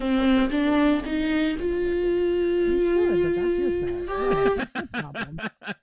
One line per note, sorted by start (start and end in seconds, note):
0.00 0.50 C4
0.50 1.02 D4
1.05 1.56 D#4
1.59 4.07 F4
4.07 4.59 G4